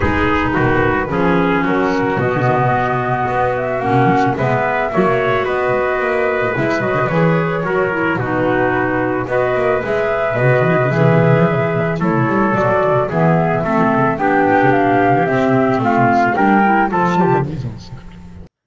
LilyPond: <<
  \new Staff \with { instrumentName = "flute" } { \time 4/4 \tempo 4 = 110 b'2. ais'4 | dis''2~ dis''8 e''8 fis''4 | e''2 dis''2 | e''8 dis''8 cis''2 b'4~ |
b'4 dis''4 e''4 dis''4 | e''2 cis''4 d''4 | e''2 g''4 f''4 | e''4 f''4 g''4 a''4 | }
  \new Staff \with { instrumentName = "trumpet" } { \time 4/4 gis'4 fis'4 gis'4 fis'4~ | fis'1 | b'4 cis''4 b'2~ | b'2 ais'4 fis'4~ |
fis'4 b'2.~ | b'2 a'2 | gis'4 a'4 g'2~ | g'4 f'4 ais'4 a'8 g'8 | }
  \new Staff \with { instrumentName = "clarinet" } { \time 4/4 dis'2 cis'2 | b2. cis'4 | b4 fis'2. | e'8 fis'8 gis'4 fis'8 e'8 dis'4~ |
dis'4 fis'4 gis'4 fis'4 | gis'2 e'4 fis'4 | b4 c'4 d'2 | c'2 d'8 e'8 f'4 | }
  \new Staff \with { instrumentName = "double bass" } { \time 4/4 gis4 dis4 f4 fis4 | b,2 b4 ais4 | gis4 ais4 b4 ais4 | gis8 fis8 e4 fis4 b,4~ |
b,4 b8 ais8 gis4 b4 | e2 a8 g8 fis4 | e4 a4 b2 | c'4 a4 g4 f4 | }
>>